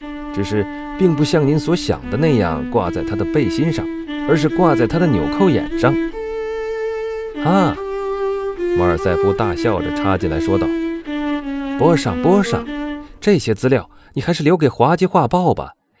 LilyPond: \new Staff \with { instrumentName = "viola" } { \time 4/4 \tempo 4 = 147 d'1~ | d'4 b2 e'4~ | e'2 d'4 e'4 | d'2 e'4 a'4~ |
a'2 d'4 g'4~ | g'4 f'4 g'4 f'8 e'8 | d'4 e'2 d'4 | cis'4. b4 ais8 d'4 | }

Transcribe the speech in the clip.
只是并不像您所想的那样挂在他的背心上。”而是挂在他的纽扣眼上。哈，马尔塞夫大笑着插进来说道：“波上，波上，这些资料你还是留给滑稽画报吧，